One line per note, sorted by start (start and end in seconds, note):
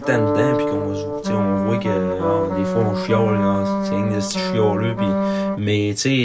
0.00 1.21 D3
1.23 1.83 G3
1.83 2.14 F#3
2.18 2.48 E3
2.48 3.07 F#3
3.07 4.30 G3
4.33 4.95 F#3
4.95 5.57 G3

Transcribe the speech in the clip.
temps dedans, puis qu'on on voit que ah, des fois on chiale, ah, c'est un des petits chialeux, puis mais